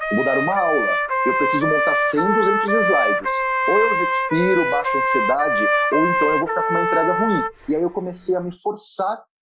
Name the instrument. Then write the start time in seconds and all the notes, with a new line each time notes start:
trumpet
0.00 D#5
0.55 D5
1.09 C5
1.60 D5
2.16 A4
2.67 D5
3.24 C5
4.29 B4
4.84 C5
5.38 D5
5.91 C5
6.46 A4